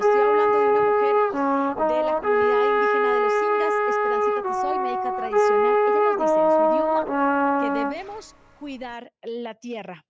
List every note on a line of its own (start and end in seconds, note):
0.00 1.32 G#4
1.32 1.76 C#4
1.78 2.22 D#4
2.23 4.43 G#4
4.43 5.31 F#4
5.31 6.18 G#4
6.18 7.06 D#4
7.07 7.95 C#4